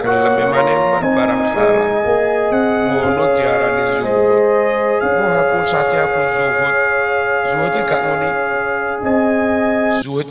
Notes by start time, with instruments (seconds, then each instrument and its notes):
0.00 tuba A#3, trombone F#4, horn C#5, trumpet F#5
0.52 trombone F4, trumpet A#5
1.01 tuba C4, trombone D#4, horn D#5, trumpet G#5
1.54 tuba G#3
2.03 tuba A#3, trombone G#4
2.50 tuba C4, trumpet F#5
3.02 tuba C#4, horn C#5, trumpet F5
4.01 tuba G#3, horn C5, trumpet D#5
5.00 tuba C#4, horn C#5, trumpet F5
9.01 tuba C4, horn D#5, trumpet G#5